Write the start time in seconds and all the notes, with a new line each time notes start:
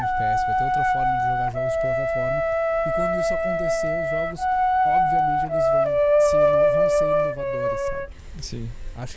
0.00 F#5
1.53 E5
4.35 F#5
5.48 E5
5.85 D5
7.35 C#5